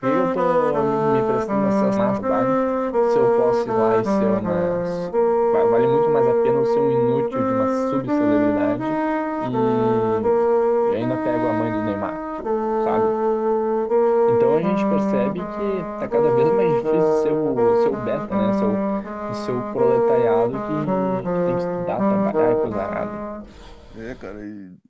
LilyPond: \new Staff \with { instrumentName = "bassoon" } { \time 4/4 \tempo 4 = 82 c'8 b8 a4 g4 c'4 | ais4 a8 g8 f4 ais4~ | ais2 c'4 d'4 | dis'4 a4 ais4 dis'4~ |
dis'4 a2 ais4 | g4 gis4 ais4 dis4 | ais8 gis8 g4 gis4 ais4 | gis8 fis8 f4 g8 dis8 gis4 | }